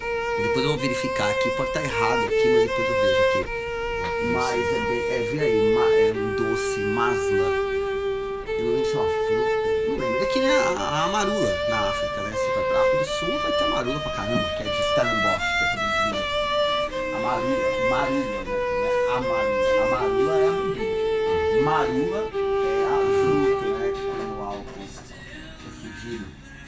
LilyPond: \new Staff \with { instrumentName = "violin" } { \time 4/4 \tempo 4 = 78 ais'4 c''4. ais'8 a'8 c''8~ | c''8 ais'2~ ais'8 a'4 | g'2. a'4~ | a'4 c''4 d''2 |
c''4 d''4 dis''4 d''8 e''8 | f''8 e''8 d''4 c''2 | b'4 c''4 g'4 a'4~ | a'4 g'2. | }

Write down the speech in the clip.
depois eu vou verificar aqui, pode estar errado aqui, mas depois eu vejo aqui. Eu Mas é bem. É, vê aí, ma- é um doce, masla. Eu não lembro se é uma fruta, não lembro. É que nem a, a amarula na África, né? Você vai pra África do Sul, vai ter amarula pra caramba, que é de Stellenbosch, que é produzida. Amarula, marula, né? Não é amarula. Amarula é a bebida. Ah. Marula é a, o fruto, né? Que tem no álcool, é fugido.